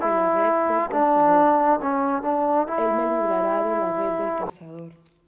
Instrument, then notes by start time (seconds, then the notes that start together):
trombone
0.00 E4
0.90 D4
1.82 C#4
2.22 D4
2.67 E4